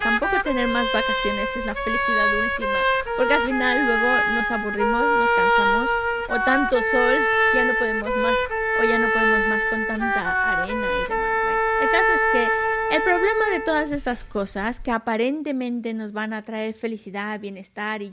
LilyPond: \new Staff \with { instrumentName = "oboe" } { \time 4/4 \tempo 4 = 138 gis'8 g'8 c''2. | cis''2 c''4 ais'4 | gis'2. ais'4~ | ais'2~ ais'8 fis'4 a'8~ |
a'2~ a'8 b'4 a'8~ | a'2. g'8 fis'8~ | fis'8 b'4 a'2~ a'8~ | a'1 | }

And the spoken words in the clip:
Tampoco tener más vacaciones es la felicidad última, porque al final luego nos aburrimos, nos cansamos, o tanto sol, ya no podemos más, o ya no podemos más con tanta arena y demás. Bueno, el caso es que el problema de todas esas cosas que aparentemente nos van a traer felicidad, bienestar y